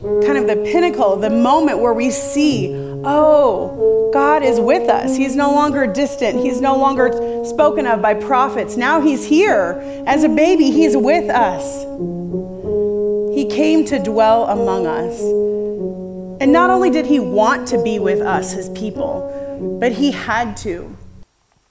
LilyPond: \new Staff \with { instrumentName = "tuba" } { \time 4/4 \tempo 4 = 95 gis2 cis'2 | cis4 cis'4 a4 ais4 | c'4 cis'4 b4 ais4 | gis2. cis'4 |
dis'4 gis4 cis'4 f8 fis8 | gis2 cis'4 ais4 | gis4 fis4 b2 | ais8 gis8 fis4 cis'4 fis4 | }